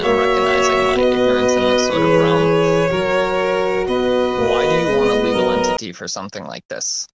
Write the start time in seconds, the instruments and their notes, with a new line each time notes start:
0.00 tuba A#3, horn F#4, violin C#5 E5
0.94 tuba B3, violin B4 D#5
1.91 tuba E3, horn G#4, violin C#5
2.88 tuba F#3, horn F#4, violin A#4
3.87 tuba B3, violin B4 D#5
4.37 tuba A#3
4.85 tuba G#3, horn B3
5.32 tuba F#3, violin A#4